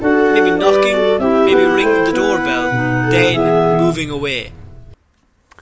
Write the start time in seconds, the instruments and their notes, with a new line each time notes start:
0.00 tuba D4, clarinet F#4 F#5, viola A4
0.58 tuba G3, clarinet G4 D5, viola B4
0.89 clarinet F#4, viola A4
1.18 tuba C4, clarinet E4 E5, viola G4
1.51 tuba B3, clarinet F#5
1.80 tuba A3, viola C5, clarinet G5
2.11 tuba B3, viola B4, clarinet F#5
2.70 tuba B2, clarinet D#4
3.03 viola A4
3.33 tuba E3, clarinet B3 E5, viola G#4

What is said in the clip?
maybe knocking, maybe ringing the doorbell, then moving away.